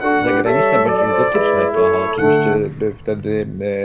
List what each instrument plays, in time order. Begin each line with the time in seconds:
0.00 tuba D4, trombone F#4, horn A4, trumpet F#5
0.23 trombone G4, horn B4
0.44 tuba G3, trombone A4, horn C#5, trumpet E5
0.85 tuba F#3, trumpet D5, horn D5
1.11 horn C5
1.33 tuba G#3, trombone E4, horn B4
1.72 tuba A3, horn A4, trumpet C#5
2.17 tuba D3, trombone A3, trumpet F#5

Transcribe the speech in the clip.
zagraniczne bądź egzotyczne, to oczywiście wtedy